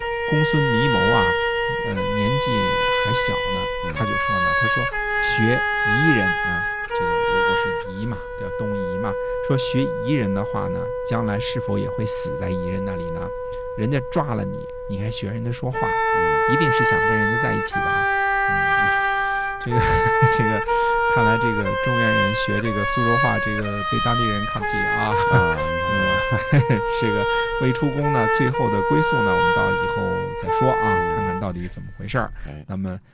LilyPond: \new Staff \with { instrumentName = "oboe" } { \time 4/4 \tempo 4 = 61 ais'2 b'2 | cis''4 gis'2 ais'4 | b'1~ | b'1 |
a'2 g'2 | a'4 ais'4 c''4 cis''4 | dis''4 gis'8 ais'8 c''4 ais'4~ | ais'8 a'8 ais'2 a'4 | }